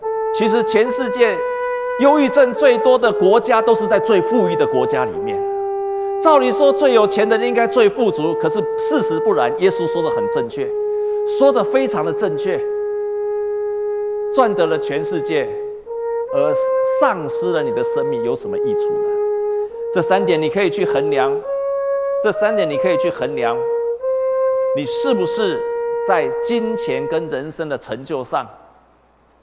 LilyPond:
\new Staff \with { instrumentName = "horn" } { \time 4/4 \tempo 4 = 70 a'4 b'2 a'8 gis'8 | a'2 g'2~ | g'4~ g'16 a'2 ais'8.~ | ais'16 gis'2.~ gis'8.~ |
gis'2~ gis'8 ais'8 c''4 | ais'4. gis'4. ais'4 | gis'4 cis''4 dis''8 c''8 ais'4 | c''4 ais'2. | }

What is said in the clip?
其实全世界忧郁症最多的国家都是在最富裕的国家里面。照理说，最有钱的人应该最富足，可是事实不然。耶稣说的很正确，说的非常的正确。赚得了全世界，而丧失了你的生命，有什么益处呢？这三点你可以去衡量，这三点你可以去衡量，你是不是在金钱跟人生的成就上，